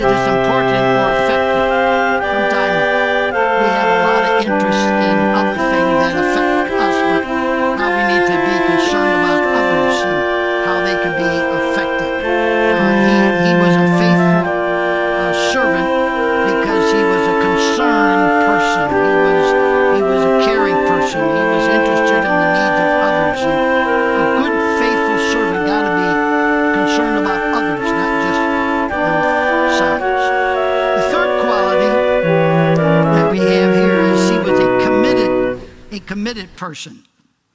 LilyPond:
<<
  \new Staff \with { instrumentName = "clarinet" } { \time 4/4 \tempo 4 = 54 e''4. f''8 g''4 f''4 | g''2. a''4~ | a''4 g''2 a''4~ | a''4 g''2 a''4 |
f''4 g''4 e''8 a''8 g''4~ | g''2 a''4 fis''4~ | fis''8 g''8 a''4 g''4 fis''8 e''8 | d''4 cis''8 d''16 e''16 cis''4 b'4 | }
  \new Staff \with { instrumentName = "clarinet" } { \time 4/4 c''2 d''4 c''4 | b'4 c''2. | d''2 c''2~ | c''8 d''16 e''16 d''4 c''8 ais'8 a'4~ |
a'4 g'2 c''4 | d''4 c''8 ais'8 a'2~ | a'2 d''4 cis''4~ | cis''8 b'4 ais'16 gis'16 ais'4 fis'4 | }
  \new Staff \with { instrumentName = "saxophone" } { \time 4/4 g'2. a'4 | d'4 e'8 f'8 g'8 e'8 f'4~ | f'2 e'4 f'4~ | f'2 e'2 |
d'2 c'8 d'8 e'4 | d'4 e'2 d'4~ | d'4 e'4 d'8 e'8 fis'4~ | fis'4 g'8 cis'8 fis'8 e'8 dis'4 | }
  \new Staff \with { instrumentName = "cello" } { \time 4/4 c4 c'4 b4 a4 | g4 c'8 d'8 e'8 c'8 f'8 e'8 | d'8 c'8 ais2 a8 g8 | f4 ais4 c'4 cis'4 |
d'4 b4 c'4 a4 | b4 c'4 cis'4 d'4~ | d'4 cis'4 b4 ais4 | b4 e4 fis4 b,4 | }
>>